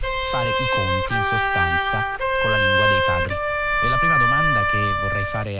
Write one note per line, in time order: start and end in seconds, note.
0.02 1.09 C5
1.09 2.18 G4
2.19 3.28 C5
3.29 5.45 D5